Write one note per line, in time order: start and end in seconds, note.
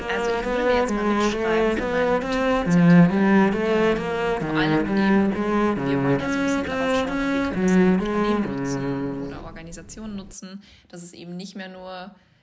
0.00 0.43 A#3
0.43 0.87 B3
0.87 1.32 G#3
1.32 1.77 A3
1.79 2.21 B3
2.21 2.66 C4
2.66 3.09 F3
3.09 3.52 G3
3.52 3.96 A3
3.96 4.41 A#3
4.41 4.85 D#3
4.85 5.30 G3
5.34 5.76 G#3
5.76 6.19 C#3
6.19 6.64 C#4
6.67 7.08 C4
7.08 7.52 C#4
7.54 7.99 F#3
7.99 8.43 G#3
8.44 9.33 C#3